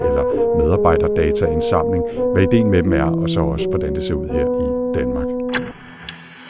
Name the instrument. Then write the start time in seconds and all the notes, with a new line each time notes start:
tuba
0.00 B3
0.36 A#3
0.71 G#3
1.43 A#3
2.16 B3
2.84 E3
3.57 F#3
4.29 B3